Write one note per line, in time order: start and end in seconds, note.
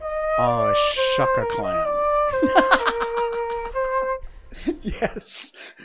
0.00 0.47 D#5
0.47 0.93 D5
0.96 1.40 C5
1.40 1.62 A#4
1.62 1.85 D#5
1.85 2.32 D5
2.32 2.78 C5
2.78 3.71 A#4
3.74 4.20 C5